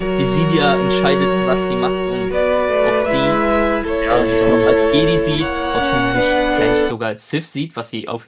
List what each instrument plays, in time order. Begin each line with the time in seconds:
0.00 cello F#3, viola F#4, violin A#4 C#5
2.29 cello B3, violin B4 D5
2.68 cello A3
3.05 cello G#3, viola E4, violin E5
3.83 cello A3, violin A4 C#5
5.39 cello A#3, violin C#5 F#5
5.77 viola C#4
6.13 cello B3, viola D4, violin B4
6.55 violin A4